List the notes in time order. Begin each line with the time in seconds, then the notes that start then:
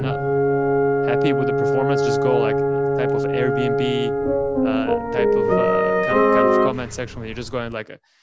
0.00 C#3 C#4 G#4 F5
4.25 C#4
4.54 C4
4.85 A#3 A#4
5.15 G#3
5.47 F#3 D#5
6.10 G#3 C4 G#4
6.40 F#4